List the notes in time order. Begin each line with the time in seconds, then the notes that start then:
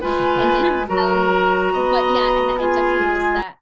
0.00 G#3 F4 B4 G#5
0.87 F#3 F#4 A#4 A#5
1.72 B3 D#5
2.57 F4 G#4 G#5
2.99 G#3